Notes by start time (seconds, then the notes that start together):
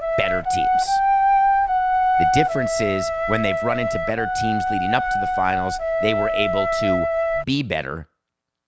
0.00 E5
0.43 F#5
0.85 G5
1.67 F#5
2.48 E5
4.14 F#5
5.78 E5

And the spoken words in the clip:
better teams. The difference is when they've run into better teams leading up to the finals, they were able to be better.